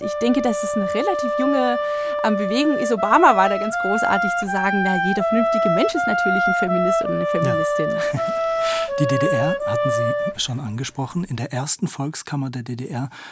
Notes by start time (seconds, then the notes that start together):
0.00 D5
2.96 E5
3.70 F5
4.46 G5
5.18 E5
5.93 F5
6.67 E5
7.03 D5
8.15 E5
8.88 C#5
9.59 D5